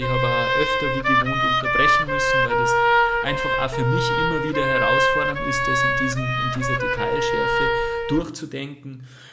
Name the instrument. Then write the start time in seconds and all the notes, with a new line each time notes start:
oboe
0.01 C5
1.03 D5
1.25 D#5
1.64 D5
2.07 C5
2.48 A#4
3.26 C5
3.72 A#4
4.53 C5
5.34 C#5
6.15 D#5
6.60 C#5
6.79 B4
6.96 A#4